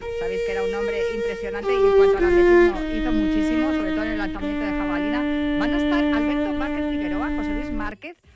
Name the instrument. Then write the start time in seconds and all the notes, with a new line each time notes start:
viola
0.01 A#4
1.62 G4
2.18 F4
2.73 D#4
4.40 D4